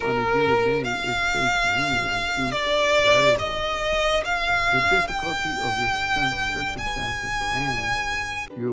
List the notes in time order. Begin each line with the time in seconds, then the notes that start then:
0.00 A#4
0.84 F5
2.51 D5
3.38 D#5
4.24 F5
5.07 G5
6.78 G#5